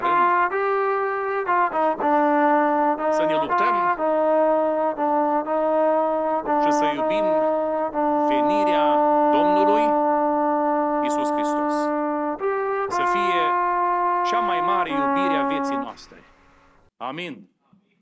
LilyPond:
\new Staff \with { instrumentName = "trombone" } { \time 4/4 \tempo 4 = 121 f'4 g'2 f'8 dis'8 | d'2 dis'4 f'4 | dis'2 d'4 dis'4~ | dis'4 d'4 dis'2 |
d'1~ | d'1~ | d'4 g'4 f'2~ | f'2 cis'2 | }